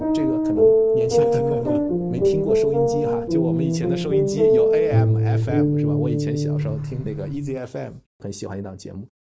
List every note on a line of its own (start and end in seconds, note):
0.00 0.55 D#4
0.55 1.10 A3
1.10 1.64 A#3
1.65 1.89 D4
1.89 2.16 F3
2.19 2.46 G3
2.46 2.72 A3
2.72 3.27 A#3
3.27 3.82 E3
3.83 4.09 F3
4.09 4.36 G3
4.37 4.91 A3
4.91 5.45 A2
5.48 6.58 D3